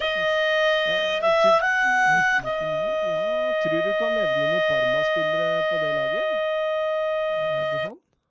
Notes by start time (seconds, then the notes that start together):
0.00 D#5
1.21 E5
1.61 F#5
2.43 D#5